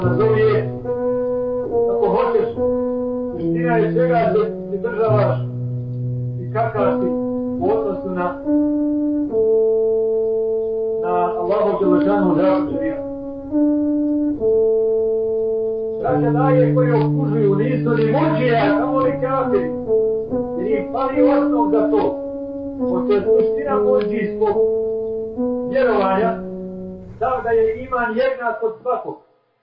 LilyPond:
\new Staff \with { instrumentName = "tuba" } { \time 4/4 \tempo 4 = 71 b,4 b4 ais4 b4 | e4 fis4 b,2 | b4 cis'4 d'4 a4~ | a2 d'4 cis'4 |
d'4 a2 d4~ | d2 d'8 cis'8 b8 a8 | b8 cis'8 d'4 cis'4 b8 a8 | gis4 a4 b4 fis4 | }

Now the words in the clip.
nazovi je kako hoćeš. Suština je čega se pridržavaš i kakav si u odnosu na na Allahu Đelešanu zakon šarija. Braća daje koji optužuju nisu ni muđije, a samo li kafiri. Jer im pali osnov za to. Pošto je suština muđijskog vjerovanja, stav da je iman jednak od svakog